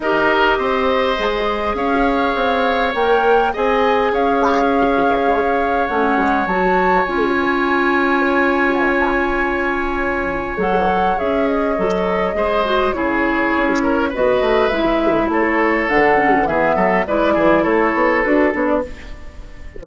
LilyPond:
<<
  \new Staff \with { instrumentName = "flute" } { \time 4/4 \tempo 4 = 102 dis''2. f''4~ | f''4 g''4 gis''4 f''4~ | f''2 fis''4 a''4 | gis''1~ |
gis''2 fis''4 e''8 dis''8~ | dis''2 cis''2 | dis''4 e''4 cis''4 fis''4 | e''4 d''4 cis''4 b'8 cis''16 d''16 | }
  \new Staff \with { instrumentName = "oboe" } { \time 4/4 ais'4 c''2 cis''4~ | cis''2 dis''4 cis''4~ | cis''1~ | cis''1~ |
cis''1~ | cis''4 c''4 gis'4. ais'8 | b'2 a'2 | gis'8 a'8 b'8 gis'8 a'2 | }
  \new Staff \with { instrumentName = "clarinet" } { \time 4/4 g'2 gis'2~ | gis'4 ais'4 gis'2~ | gis'2 cis'4 fis'4 | f'1~ |
f'2 a'4 gis'4 | a'4 gis'8 fis'8 e'2 | fis'4 e'2 d'8 cis'8 | b4 e'2 fis'8 d'8 | }
  \new Staff \with { instrumentName = "bassoon" } { \time 4/4 dis'4 c'4 gis4 cis'4 | c'4 ais4 c'4 cis'4~ | cis'2 a8 gis8 fis4 | cis'1~ |
cis'2 fis4 cis'4 | fis4 gis4 cis4 cis'4 | b8 a8 gis4 a4 d4 | e8 fis8 gis8 e8 a8 b8 d'8 b8 | }
>>